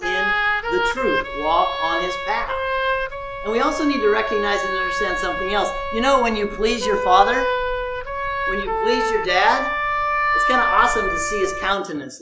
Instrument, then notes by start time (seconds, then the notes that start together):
oboe
0.01 G#4
0.62 A#4
0.96 C5
1.23 C#5
2.47 C5
3.10 C#5
6.80 B4
8.05 C#5
8.65 A4
9.27 D5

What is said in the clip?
in the truth, walk on his path. And we also need to recognize and understand something else. You know, when you please your father, when you please your dad, it's kind of awesome to see his countenance